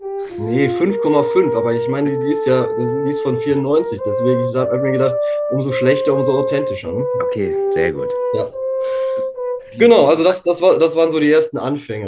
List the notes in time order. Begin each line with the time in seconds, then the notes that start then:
0.00 G4
0.30 F4
0.86 A#4
1.98 A4
3.69 A#4
3.97 C5
4.56 D5
5.67 C5
6.83 B4
7.38 G4
7.94 B4
8.52 C5
9.34 B4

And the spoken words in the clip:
Nee, 5,5, aber ich meine, die, ist ja, die ist von 94, deswegen ich habe mir gedacht, umso schlechter, umso authentischer. Ne? Okay, sehr gut. Ja. Die- Genau, also das, das, war, das waren so die ersten Anfänge.